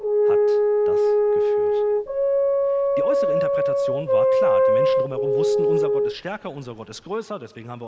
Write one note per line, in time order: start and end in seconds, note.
0.00 2.03 G#4
2.06 4.06 C#5
4.06 5.08 C5
5.13 6.15 G#4